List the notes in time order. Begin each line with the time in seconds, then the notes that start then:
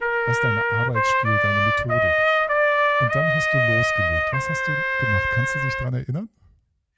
0.00 A#4
0.94 C5
1.24 D5
1.88 D#5
2.48 D5
3.08 D#5
4.32 C5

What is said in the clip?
was deine Arbeitsstil, deine Methodik? Und dann hast du losgelegt. Was hast du gemacht? Kannst du dich dran erinnern?